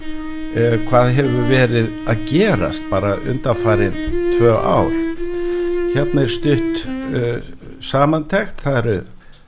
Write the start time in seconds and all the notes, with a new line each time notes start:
0.00 D#4
1.23 D4
1.63 D#4
3.52 F4
3.92 D#4
4.10 F4
4.54 G4
4.75 E4
5.17 F4
6.41 E4
6.84 C4